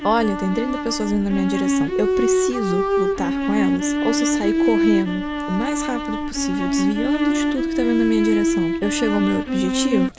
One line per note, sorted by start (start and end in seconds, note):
0.00 1.26 D4
1.29 1.88 C#4
1.88 2.51 F#4
2.52 3.15 G4
3.16 3.79 C#4
3.79 4.42 D4
4.42 5.05 E4
5.05 6.31 D4
6.34 6.94 C#4
6.94 7.56 D4
7.56 8.81 E4
8.81 9.44 D4
9.46 10.09 C4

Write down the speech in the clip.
Olha, tem 30 pessoas vindo na minha direção. Eu preciso lutar com elas? Ou se eu sair correndo o mais rápido possível, desviando de tudo que tá vindo na minha direção, eu chego ao meu objetivo?